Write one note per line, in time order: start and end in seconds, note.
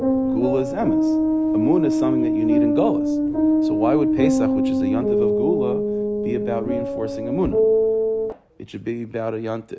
0.00 0.40 C4
0.40 0.82 C#4
0.83 2.48 D#4
2.48 3.32 D4
3.33 4.17 D#4
4.17 5.00 C4
5.00 6.66 G#3
6.66 7.49 C#4
7.50 8.32 A3